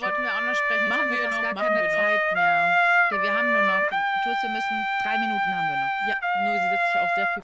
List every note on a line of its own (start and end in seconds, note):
0.01 1.57 D5
1.58 2.35 D#5
2.35 3.11 F5
3.11 3.89 D5
3.91 6.21 G5
6.21 7.38 F5